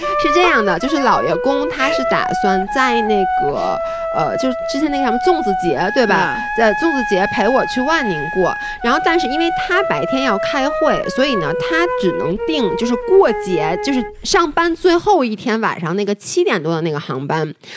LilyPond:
\new Staff \with { instrumentName = "flute" } { \time 4/4 \tempo 4 = 136 d''4 cis''8 d''16 e''16 cis''4 b'4 | e''4 fis''4 gis''4 fis''4 | e''2. fis''4~ | fis''4 gis''2.~ |
gis''1 | fis''2 e''2 | dis''4 cis''4 b'2 | ais'4 b'8 ais'8 gis'2 | }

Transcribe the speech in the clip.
是这样的，就是老爷公他是打算在那个呃，就是之前那个什么粽子节，对吧？在粽子节陪我去万宁过，然后但是因为他白天要开会，所以呢，他只能定就是过节，就是上班最后一天晚上那个七点多的那个航班，